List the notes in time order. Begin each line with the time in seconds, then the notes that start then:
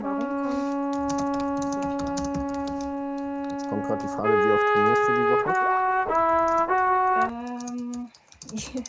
0.00 C#4
4.23 G#4
5.46 F#4
6.09 E4
6.68 F#4